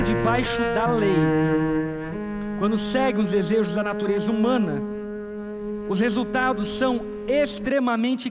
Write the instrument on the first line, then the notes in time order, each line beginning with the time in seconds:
cello
0.00 A#2
0.44 A#3
0.85 D#3
2.12 G#3